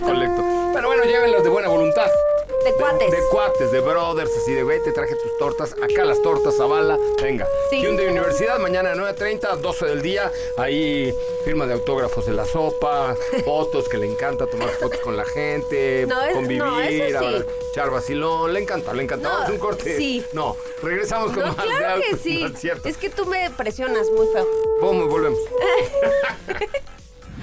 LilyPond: \new Staff \with { instrumentName = "horn" } { \time 4/4 \tempo 4 = 73 f'4 ais'4 d''4 c''4~ | c''4 ais'2 gis'4~ | gis'4 cis''2 b'4~ | b'1~ |
b'1~ | b'1~ | b'1~ | b'4 a'2 b'8 cis''8 | }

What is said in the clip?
correcto. Pero bueno, llévenlos de buena voluntad. De cuates. De, cuates, de brothers, así de güey, te traje tus tortas. Acá las tortas, bala Venga. Sí. Hyundai Universidad, mañana a 9.30, 12 del día. Ahí firma de autógrafos de la sopa, fotos que le encanta tomar fotos con la gente, convivir, no, echar vacilón. Le encanta, le encanta. Vamos un corte. Sí. No, regresamos con más. Claro que sí. es, es que tú me presionas muy feo. Vamos, volvemos.